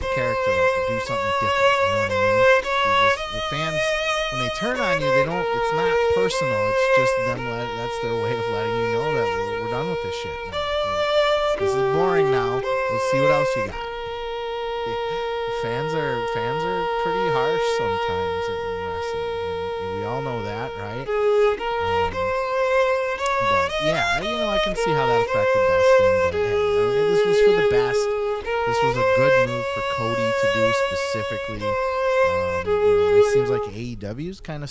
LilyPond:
\new Staff \with { instrumentName = "violin" } { \time 4/4 \tempo 4 = 57 c''4 cis''4 c''8 cis''8 dis''4~ | dis''8 cis''16 c''16 ais'4 c''4 ais'4~ | ais'2 d''4 g'4 | c''4 ais'2.~ |
ais'1 | gis'8 ais'8 c''4 cis''8 dis''16 f''16 dis''8 ais'8 | c''4 gis'2 ais'8 c''8 | cis''2 c''4 gis'4 | }